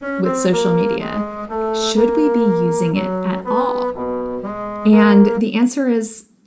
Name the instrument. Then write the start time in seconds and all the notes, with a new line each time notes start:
bassoon
0.01 C#4
0.23 C4
0.52 A#3
0.99 G#3
1.49 A3
1.95 A#3
2.93 F#3
3.44 B3
3.94 B2
4.42 G#3
4.91 A#3